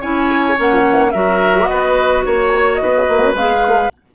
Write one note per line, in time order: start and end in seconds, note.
0.00 0.58 C#4
0.00 0.56 E4
0.00 1.11 C#5
0.00 0.57 G#5
0.56 1.14 A#3
0.56 1.11 C#4
0.56 1.11 F#5
1.11 1.69 F#3
1.11 3.36 F#4
1.11 1.69 A#4
1.11 1.66 E5
1.67 2.25 B3
1.67 2.25 B4
1.67 2.22 D#5
2.25 2.80 A#3
2.25 2.75 C#5
2.25 2.81 C#5
2.75 3.31 D#5
2.82 3.08 B3
2.82 3.90 B4
3.08 3.33 A#3
3.33 3.89 G#3
3.33 3.90 G#4
3.33 3.90 F5